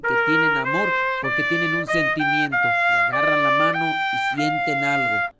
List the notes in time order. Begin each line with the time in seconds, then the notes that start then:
0.03 A#4
0.64 C5
1.23 D5
1.87 D#5
2.18 G5
2.51 F5
3.12 D5
3.73 G5
4.37 F5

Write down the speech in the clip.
que tienen amor porque tienen un sentimiento. Le agarran la mano y sienten algo.